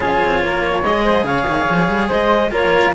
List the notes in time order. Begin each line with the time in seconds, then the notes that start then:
0.00 C#4 F4 G#4 C#5
0.24 C4
0.43 A#3 A#4
0.65 C#5
0.83 G#3 G#4 D#5
1.04 C5
1.23 C#3 C#5 F5
1.47 D#3
1.69 F3
1.88 G3
2.08 G#3 C5 D#5
2.50 A#3 F4 A#4 C#5